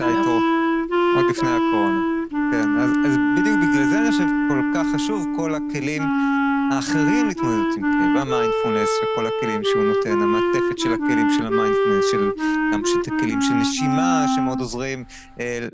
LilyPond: \new Staff \with { instrumentName = "clarinet" } { \time 4/4 \tempo 4 = 131 e'2 f'4 e'4~ | e'4 d'2.~ | d'1~ | d'4 cis'2 d'4 |
e'4 d'4 a'2~ | a'4 g'4 f'4. e'8 | d'4 g'2 dis'4 | f'8 dis'8 cis'4 c'2 | }